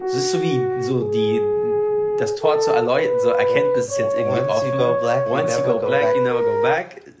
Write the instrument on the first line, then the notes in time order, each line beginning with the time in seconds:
horn
0.00 F#4
0.98 G#4
2.40 A4
2.92 B4
3.88 C#5
5.82 B4
6.29 A#4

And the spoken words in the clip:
Es ist so wie so die das Tor zur Erleu zur Erkenntnis ist jetzt irgendwie Once you offen. go black, you Once you go go black, back. you never go back.